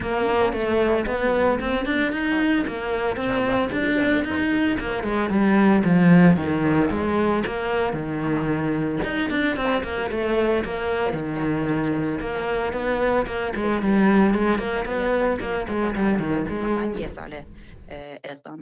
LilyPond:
\new Staff \with { instrumentName = "cello" } { \time 4/4 \tempo 4 = 113 ais4 a4 b4 c'8 d'8 | dis'4 ais4 c'4 d'4 | dis'4 ais8 gis8 g4 f4 | dis4 gis4 ais4 dis4~ |
dis4 dis'8 d'8 c'8 ais8 a4 | ais4 dis2 ais4 | b4 ais8 gis8 g4 gis8 ais8 | b4 ais8 gis8 g8 dis8 gis4 | }